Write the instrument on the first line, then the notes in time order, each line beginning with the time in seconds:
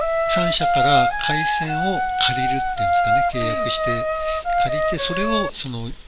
flute
0.00 E5
0.59 F5
1.10 G#5
1.66 F#5
2.76 F5
3.32 D#5
4.44 F5
4.67 D#5
4.97 C#5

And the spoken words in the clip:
3社から回線を借りるっていうんですかね契約して 借りてそれをその